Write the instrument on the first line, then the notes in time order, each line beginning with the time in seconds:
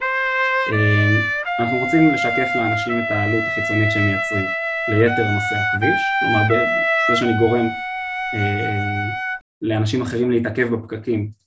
trumpet
0.00 C5
0.72 D5
1.45 F5
2.88 E5
5.06 F#5
5.81 G5
6.49 E5
7.23 F#5